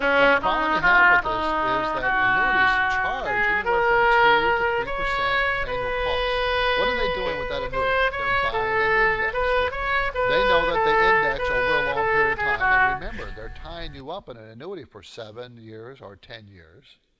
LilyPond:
\new Staff \with { instrumentName = "oboe" } { \time 4/4 \tempo 4 = 148 cis'4 dis'4 f'4 dis'4~ | dis'4 fis'2. | gis'4 ais'2. | cis''2 b'2~ |
b'2. c''4 | cis''4 a'2 b'4 | cis''4 b'4. a'4. | b'4. a'4 gis'8 fis'4 | }